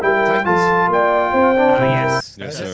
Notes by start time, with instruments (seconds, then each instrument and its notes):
0.00 tuba G3, trombone E4, horn A#4, trumpet G5
0.44 tuba F3, trombone F4, horn A4, trumpet A5
0.87 tuba A#3, horn D5, trumpet G5
1.31 tuba C4, horn C5
1.56 trombone D4
1.77 tuba C3, trombone E4
2.00 horn A#4